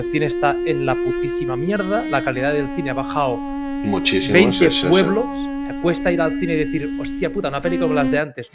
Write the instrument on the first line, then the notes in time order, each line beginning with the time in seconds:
viola
0.00 F4
1.74 D#4
2.33 C#4
7.63 C4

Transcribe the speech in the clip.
el cine está en la putísima mierda, la calidad del cine ha bajado muchísimo. 20 pueblos, se cuesta ir al cine y decir, hostia puta, una película como las de antes,